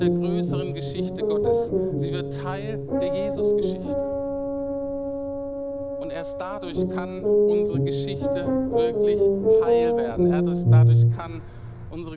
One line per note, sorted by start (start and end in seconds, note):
0.00 0.47 F3
0.47 0.96 C#3
0.96 1.19 F#3
1.19 1.43 G#3
1.43 1.68 A#3
1.71 1.91 F#3
1.91 2.87 C#3
2.91 3.37 C#4
3.37 3.61 G#3
3.61 3.84 F#3
3.84 6.74 C#4
6.75 7.22 F#3
7.22 7.70 G#3
7.73 8.20 C#3
8.20 8.44 C#4
8.45 8.69 C4
8.71 8.93 A#3
8.93 9.17 G#3
9.17 9.41 G3
9.43 9.64 A3
9.64 10.12 A#3
10.17 10.64 F3
10.64 11.12 A#2